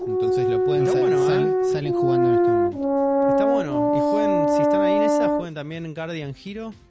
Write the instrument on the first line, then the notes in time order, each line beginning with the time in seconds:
horn
0.00 F#4
1.83 F4
2.72 C#4
3.64 D4